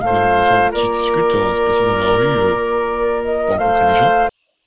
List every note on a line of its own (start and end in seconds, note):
0.00 0.74 A3
0.00 4.29 F4
0.00 0.71 C5
0.00 0.71 F5
0.71 3.58 A#3
0.71 3.57 A#4
0.71 3.23 D5
3.24 3.58 D#5
3.58 4.29 A3
3.58 4.29 C5
3.58 4.29 F5